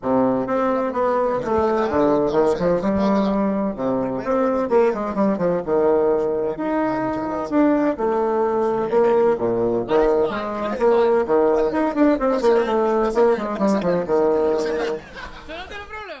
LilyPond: \new Staff \with { instrumentName = "bassoon" } { \time 4/4 \tempo 4 = 128 c4 c'4 b4 a4 | d4 dis8 f8 g2 | c4 c'4 ais8 gis8 g8 f8 | dis2 dis'2 |
d'4 a2 ais4 | ais,4 dis4 gis4 ais4 | dis4 dis'8 d'8 c'8 ais8 a4 | ais8 gis8 g8 f8 dis2 | }